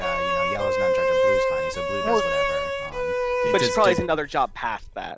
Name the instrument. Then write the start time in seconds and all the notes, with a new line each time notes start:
violin
0.00 C#5
0.58 C5
1.73 C#5
2.92 B4